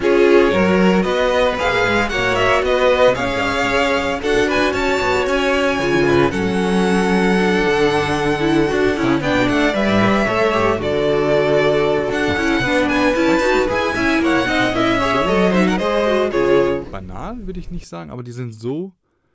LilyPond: <<
  \new Staff \with { instrumentName = "violin" } { \time 4/4 \tempo 4 = 114 cis''2 dis''4 f''4 | fis''8 e''8 dis''4 f''2 | fis''8 gis''8 a''4 gis''2 | fis''1~ |
fis''4. g''8 fis''8 e''4.~ | e''8 d''2~ d''8 fis''4~ | fis''8 gis''8 a''4 gis''4 fis''4 | e''4 dis''8 e''16 fis''16 dis''4 cis''4 | }
  \new Staff \with { instrumentName = "violin" } { \time 4/4 gis'4 ais'4 b'2 | cis''4 b'4 cis''2 | a'8 b'8 cis''2~ cis''8 b'8 | a'1~ |
a'4. d''2 cis''8~ | cis''8 a'2.~ a'8 | b'2~ b'8 e''8 cis''8 dis''8~ | dis''8 cis''4 c''16 ais'16 c''4 gis'4 | }
  \new Staff \with { instrumentName = "viola" } { \time 4/4 f'4 fis'2 gis'4 | fis'2 gis'2 | fis'2. f'4 | cis'2 d'2 |
e'8 fis'8 e'8 d'4 b'4 a'8 | g'8 fis'2. e'8 | d'4 e'8 fis'8 gis'8 e'4 dis'8 | e'8 gis'8 a'8 dis'8 gis'8 fis'8 f'4 | }
  \new Staff \with { instrumentName = "cello" } { \time 4/4 cis'4 fis4 b4 ais8 gis8 | ais4 b4 cis'2 | d'4 cis'8 b8 cis'4 cis4 | fis2~ fis8 d4.~ |
d8 d'8 cis'8 b8 a8 g4 a8~ | a8 d2~ d8 d'8 cis'8 | b4 cis'8 dis'8 e'8 cis'8 ais8 c'8 | cis'4 fis4 gis4 cis4 | }
>>